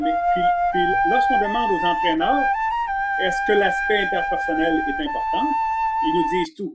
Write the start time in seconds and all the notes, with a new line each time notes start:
0.00 F5
0.72 G5
1.43 A5
2.19 G5
2.53 A5
2.70 A#5
2.87 G5
5.05 A5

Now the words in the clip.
Mais puis, puis lorsqu'on demande aux entraîneurs, est-ce que l'aspect interpersonnel est important? Ils nous disent tout.